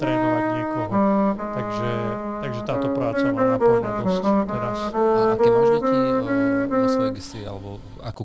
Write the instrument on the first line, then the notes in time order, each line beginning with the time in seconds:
bassoon
0.00 D#4
0.90 G3
1.37 G#3
2.69 C#3
3.11 C#4
3.36 C4
3.59 A#3
3.81 G#3
4.03 F#3
4.22 G3
4.46 G#3
4.92 A3
5.37 A#3
5.80 C4
6.24 C#4
6.69 C4